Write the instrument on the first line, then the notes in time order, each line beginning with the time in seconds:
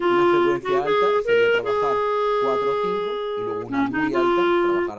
clarinet
0.00 F4
0.61 F#4
0.83 G#4
1.24 A#4
1.62 G#4
3.68 C#4
3.90 D#4
4.11 F4